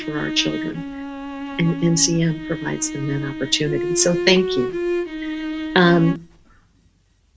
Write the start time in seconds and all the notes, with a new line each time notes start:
0.00 D#4
0.74 C#4
2.20 D#4
3.65 F4
4.35 F#4
4.72 F4
5.06 D#4
5.82 C#4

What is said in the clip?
for our children. And NCM provides them that opportunity. So thank you. Um,